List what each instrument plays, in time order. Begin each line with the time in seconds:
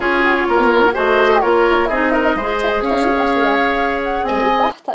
0.00 bassoon C#4, clarinet F4, oboe G#4, flute C#5
0.48 bassoon A#3, oboe A#4
0.93 bassoon A3, clarinet F#4, oboe C5, flute D#5
1.41 bassoon A#3, clarinet F4, oboe A#4, flute C#5
1.87 bassoon C4, clarinet D#4, oboe G#4, flute D#5
2.12 oboe A#4
2.35 bassoon G#3, clarinet G#4, oboe C5
2.83 bassoon C#4, oboe C#5, flute F5
4.03 flute F#5
4.22 bassoon C4, oboe D#5, flute G#5